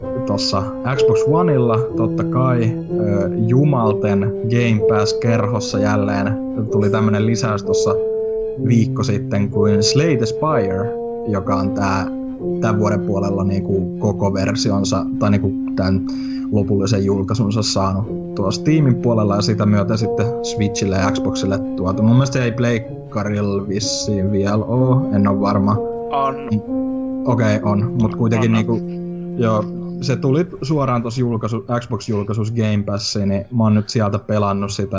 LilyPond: \new Staff \with { instrumentName = "tuba" } { \time 4/4 \tempo 4 = 63 c'4 a4 e4 f4 | g4 a8 b8 c'4 g4 | a4 c4 a4 ais4 | c'4 f2 c'4~ |
c'2. f4~ | f4 ais4 c'4 cis'4 | cis4 cis'4 c'4 ais4 | c'4 f2. | }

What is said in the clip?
tuossa Xbox Oneilla, totta kai öö, Jumalten Game Pass-kerhossa jälleen tuli tämmönen lisäys tuossa viikko sitten kuin Slay the Spire, joka on tää tämän vuoden puolella niinku koko versionsa, tai niinku tämän lopullisen julkaisunsa saanut tuossa Steamin puolella ja sitä myötä sitten Switchille ja Xboxille tuotu. Mun mielestä ei Pleikkarilla vissiin vielä oo, en ole varma. On. Okei, okay, on, mutta kuitenkin on. niinku, joo, se tuli suoraan tuossa julkaisu, Xbox-julkaisussa Game Passiin, niin mä oon nyt sieltä pelannut sitä